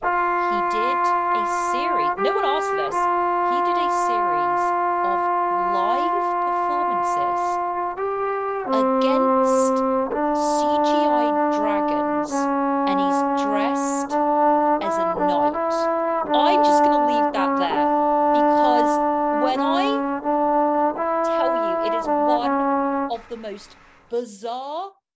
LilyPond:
\new Staff \with { instrumentName = "trombone" } { \time 4/4 \tempo 4 = 83 f'2. g'4 | f'1~ | f'2. g'4 | c'2 d'2~ |
d'4 cis'2~ cis'8 d'8~ | d'8 e'8 d'8 e'4 d'4. | cis'8 d'2~ d'8 cis'4 | d'4 e'4. d'8 cis'4 | }